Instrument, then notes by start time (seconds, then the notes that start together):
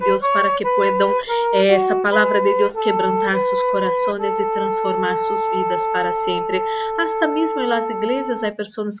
saxophone
0.00 B4
0.20 C#5
0.62 B4
1.26 A#4
1.65 F#4
2.09 B4
2.73 A4
3.31 B4
4.17 A4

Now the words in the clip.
Deus, para que puedan eh, essa palavra de Deus quebrantar sus corazones e transformar sus vidas para sempre. Hasta mesmo em las iglesias há pessoas